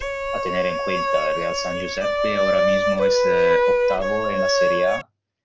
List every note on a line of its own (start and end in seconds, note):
0.00 1.98 C#5
2.00 2.98 D5
2.98 3.98 B4
4.01 5.01 C#5